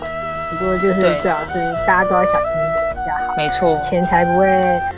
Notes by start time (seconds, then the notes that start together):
0.01 E5
1.48 F#5
1.72 E5
1.98 D5
2.43 E5
2.94 F#5
3.95 G5